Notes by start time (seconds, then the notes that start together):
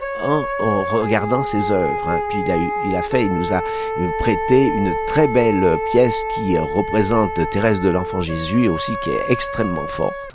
0.00 C#5
1.01 G#4
3.09 A4
8.27 C#5